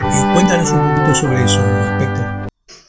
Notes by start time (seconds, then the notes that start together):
0.00 G3 D4 G4 B4
0.63 D3 F#4 A4
0.96 C4
1.22 G2 B3 D4 G4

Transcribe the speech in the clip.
Eh, cuéntanos un poquito sobre eso, Specter.